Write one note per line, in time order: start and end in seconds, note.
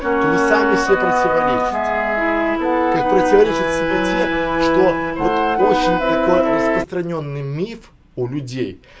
0.00 0.84 A#3
0.00 0.86 C#4
0.00 1.72 F#4
0.00 0.85 C#5
0.84 1.70 B3
0.84 2.16 B3
0.84 1.71 D#5
1.71 2.56 G#3
1.71 2.57 G#4
1.71 2.58 E5
2.16 3.00 E4
2.58 3.43 B3
2.58 2.99 A4
2.58 3.43 F#5
2.99 3.43 D#4
2.99 5.13 B4
3.43 3.86 E3
3.43 5.56 E4
3.43 5.14 G#5
3.88 4.29 F#3
4.29 5.15 E3
5.15 5.59 A3
5.15 5.57 C5
5.15 5.99 F#5
5.56 5.99 B3
5.56 5.99 D#4
5.56 6.43 B4
5.99 6.84 C4
5.99 6.84 E4
5.99 6.84 E5
6.43 6.84 A4